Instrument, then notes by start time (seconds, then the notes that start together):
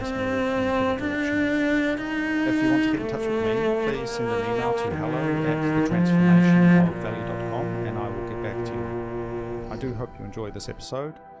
cello
0.00 C4
0.99 D4
1.97 D#4
2.97 A3
3.94 A#3
4.91 D#3
5.89 F3
6.89 A#2